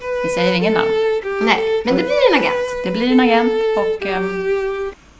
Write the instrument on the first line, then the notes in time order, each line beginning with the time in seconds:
violin
0.00 B4
0.60 A4
1.23 G4
1.54 A4
1.84 B4
3.08 A4
3.99 G4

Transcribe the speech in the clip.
Vi säger ingen namn. Nej, men det blir en agent. Det blir en agent och ehm,